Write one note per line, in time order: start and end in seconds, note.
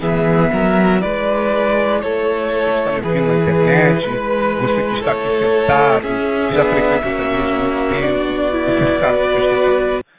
0.00 0.51 E3
0.00 1.01 B3
0.00 0.50 G#4
0.00 1.01 E5
0.52 1.02 F#3
0.52 1.01 A#4
1.01 2.02 G#3
1.01 6.51 E4
1.01 2.01 B4
1.01 2.01 D5
2.01 3.02 A3
2.01 3.02 A4
2.01 3.01 C#5
3.02 4.03 E3
3.02 4.02 G#4
3.02 5.02 B4
4.02 5.03 G#3
4.02 4.99 B4
4.99 6.03 A3
4.99 5.99 A4
4.99 6.02 C#5
6.01 6.52 C#4
6.01 7.01 G#4
6.01 8.01 E5
6.51 7.02 B3
6.51 7.01 D4
7.02 8.03 A#3
7.02 8.01 C#4
7.02 9.02 F#4
8.01 10.01 B3
8.01 8.51 D4
8.01 10.01 D5
8.51 9.01 E4
9.02 10.01 F#4
9.02 10.01 B4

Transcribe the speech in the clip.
estão ouvindo aqui. Você que está me ouvindo na internet, você que está aqui sentado, que já frequenta essa igreja há muito tempo, você sabe do que eu estou falando.